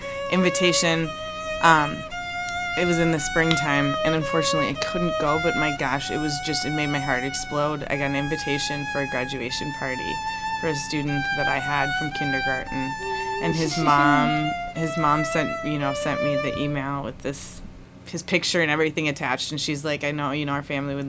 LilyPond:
\new Staff \with { instrumentName = "violin" } { \time 4/4 \tempo 4 = 114 cis''2 dis''2 | f''2 fis''8 f''8 dis''4 | cis''4 dis''4 f''4 fis''4~ | fis''2. gis''4~ |
gis''2 a''2~ | a''4 g''4 fis''4 g''4 | a''2 f''2 | e''2 d''2 | }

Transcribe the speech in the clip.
invitation. Um, it was in the springtime, and unfortunately, I couldn't go. But my gosh, it was just it made my heart explode. I got an invitation for a graduation party for a student that I had from kindergarten, and his mom, his mom sent you know sent me the email with this his picture and everything attached and she's like i know you know our family would